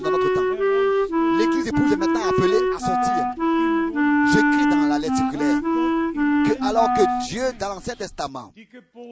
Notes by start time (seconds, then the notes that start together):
0.00 F#4
0.56 G4
1.08 E4
1.70 D4
1.97 E4
2.19 F#4
2.78 B3
3.36 E4
3.92 D4
5.03 C4
5.36 D4
5.61 E4
6.13 D4
6.57 C4
6.72 B3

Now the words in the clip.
dans notre temps. L'Église épouse est maintenant appelée à sortir. J'écris dans la lettre circulaire que alors que Dieu, dans l'Ancien Testament,